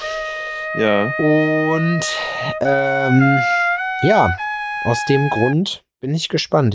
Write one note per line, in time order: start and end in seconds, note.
0.00 2.62 D#5
2.63 3.20 F#5
3.20 3.77 F5
3.77 4.36 F#5
4.37 5.53 G#5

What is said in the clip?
Ja. Und ähm, ja, aus dem Grund bin ich gespannt.